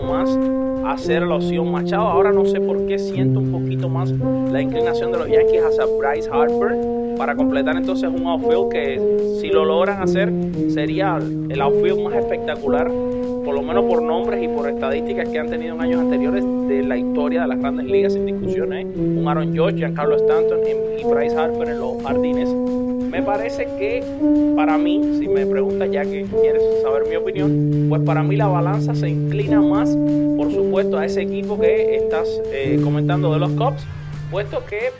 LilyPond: \new Staff \with { instrumentName = "tuba" } { \time 4/4 \tempo 4 = 57 c'4 f4 g4 c4 | c'8 ais8 a4 ais4 c'4 | ais8 gis8 g8 f8 dis4 gis8 ais8 | b4 ais2 b4~ |
b4 g8 fis8 e4 a4 | ais4 b4 cis'4 d'4 | g4 a4 d2 | d'4 g4 a4 d4 | }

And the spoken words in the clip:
más a hacer la opción Machado. Ahora no sé por qué siento un poquito más la inclinación de los Yankees hacia Bryce Harper para completar entonces un outfield que si lo logran hacer sería el outfield más espectacular, por lo menos por nombres y por estadísticas que han tenido en años anteriores de la historia de las grandes ligas sin discusión. ¿eh? Un Aaron George, Giancarlo Stanton y Bryce Harper en los jardines. Me parece que para mí, si me preguntas ya que quieres saber mi opinión, pues para mí la balanza se inclina más, por supuesto, a ese equipo que estás eh, comentando de los Cubs puesto que